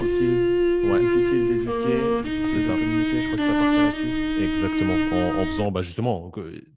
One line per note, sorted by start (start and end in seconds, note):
0.00 1.66 F4
1.66 2.23 A#3
2.24 3.37 D#4
3.37 3.93 D4
3.93 5.64 D#4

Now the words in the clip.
Difficile. Difficile d'éduquer, difficile de communiquer. Je crois que ça partait là-dessus. Exactement. En, faisant, bah justement,